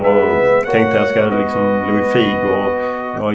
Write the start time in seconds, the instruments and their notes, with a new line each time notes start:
0.00 tuba G#3, trombone B3, horn B4, trumpet E5
0.64 tuba A#3, trombone F#4, horn C#5, trumpet F#5
1.29 tuba B3, horn B4, trumpet D#5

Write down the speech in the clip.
och tänkte jag ska liksom Louis Figo. Jag